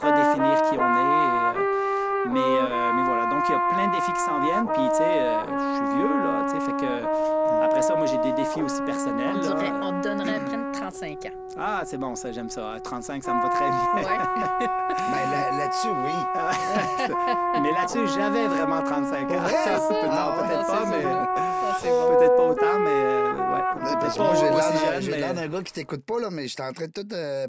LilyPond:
\new Staff \with { instrumentName = "trombone" } { \time 4/4 \tempo 4 = 77 d'8 dis'8 f'4 g'4 c'8 f'8~ | f'2 dis'4 cis'4~ | cis'4 dis'2 cis'4~ | cis'2 fis'2~ |
fis'4 f'4 fis'2~ | fis'2 f'4 cis'4~ | cis'4 dis'4 e'4 fis'4 | b4 gis'4 fis'8 e'8 dis'4 | }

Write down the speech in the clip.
redéfinir qui on est. Et, euh, mais, euh, mais voilà, donc il y a plein de défis qui s'en viennent. Puis, tu sais, euh, je suis vieux, là, tu sais, fait que après ça, moi, j'ai des défis aussi personnels. On, là. dirait, on te donnerait après 35 ans. Ah, c'est bon, ça, j'aime ça. À 35, ça me va très bien. Ouais. Ben, là- là-dessus, oui. mais là-dessus, j'avais vraiment 35 ans. Non, Ah ouais? peut-être pas, mais c'est bon. peut-être pas autant, mais euh, ouais. Parce que pas moi, j'ai l'air d'un- gars qui t'écoute pas, là, mais j'étais en train de tout euh,